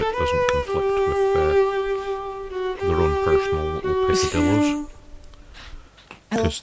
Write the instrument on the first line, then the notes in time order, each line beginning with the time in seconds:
violin
0.00 A4
0.13 B4
0.66 G4
2.50 F#4
2.79 G4
3.83 F#4
4.32 D4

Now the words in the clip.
it doesn't conflict with uh, their own personal little peccadillos because